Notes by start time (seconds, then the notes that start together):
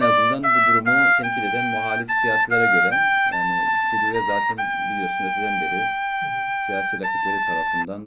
0.00 D5
0.43 E5
0.85 F5
1.22 G5
2.07 A5
2.50 F5
2.91 G5
3.32 A5
4.13 A#5
4.57 G5
7.02 A5